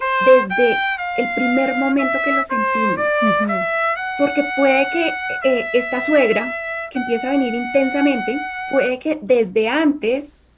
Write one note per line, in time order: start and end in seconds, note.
0.00 0.49 C5
0.49 0.98 G5
0.98 1.97 F5
1.97 2.47 E5
2.49 2.96 C5
2.96 3.46 D5
3.48 3.95 E5
3.95 5.41 F#5
5.41 6.90 E5
6.94 8.93 F#5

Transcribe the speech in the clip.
desde el primer momento que lo sentimos. Porque puede que eh, esta suegra que empieza a venir intensamente, puede que desde antes